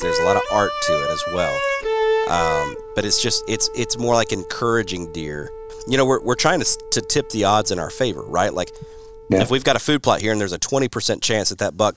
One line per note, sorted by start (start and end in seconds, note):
0.01 0.45 B4
0.45 1.36 D5
1.36 1.82 C#5
1.83 2.29 A4
2.31 2.74 B4
2.74 9.61 A4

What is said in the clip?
There's a lot of art to it as well. Um, but it's just it's it's more like encouraging deer. You know we're, we're trying to, to tip the odds in our favor right? Like Yeah. if we've got a food plot here and there's a 20% chance that that buck